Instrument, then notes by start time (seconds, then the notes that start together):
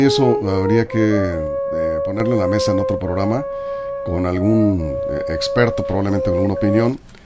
horn
0.01 G#4
0.42 A#4
0.88 C5
1.09 D5
1.31 C#5
2.14 C5
3.01 C#5
4.32 D#5
4.77 C#5
6.07 C5
6.50 C#5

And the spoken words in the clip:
y eso habría que eh, ponerlo en la mesa en otro programa, con algún eh, experto, probablemente con alguna opinión,